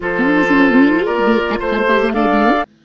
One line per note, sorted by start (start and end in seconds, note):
0.00 1.06 F3
0.00 1.86 F4
0.00 1.05 A4
0.00 1.05 C5
1.05 1.60 A#3
1.05 1.58 A#4
1.05 1.58 D5
1.59 2.13 A3
1.59 2.12 C5
1.86 2.13 G4
2.12 2.64 D4
2.12 2.64 A4
2.12 2.64 D5
2.12 2.64 F5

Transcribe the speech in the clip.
kami masih nungguin nih di @harpazo Radio